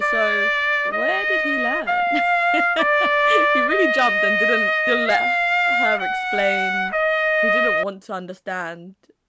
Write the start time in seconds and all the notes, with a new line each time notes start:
0.00 D5
0.91 D#5
1.86 F5
2.78 D5
3.68 D#5
5.06 F5
5.99 F#5
6.91 D#5